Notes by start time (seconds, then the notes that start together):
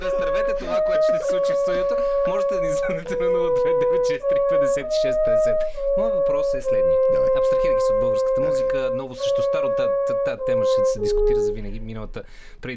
0.00 C#5
0.63 D#5
1.22 C#5
3.05 B4
4.20 C#5
4.81 D#5
5.74 C#5
6.63 C5
9.17 C#5
10.37 C5
10.97 G#4